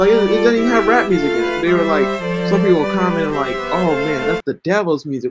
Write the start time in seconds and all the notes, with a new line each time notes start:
0.00 G3 G4 A#4 D5
0.26 F4 A4
0.55 C4 E4 G4 E5
0.83 B3
1.08 A3 F4 A4 F5
1.39 B4
1.63 G3 G4 C5 E5
2.19 F3 A4 D5
2.74 G3 G4 B4
3.31 C4 C5 E5
3.57 B3
3.85 A3 A4 F5